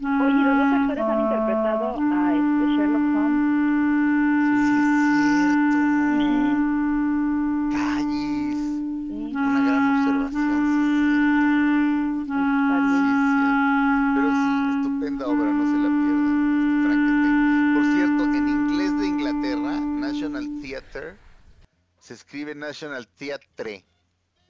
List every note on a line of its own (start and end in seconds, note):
0.00 0.94 C#4
0.94 1.93 A3
1.94 9.31 D4
9.31 10.30 C#4
10.31 12.25 D4
12.25 15.21 C#4
15.24 20.65 D4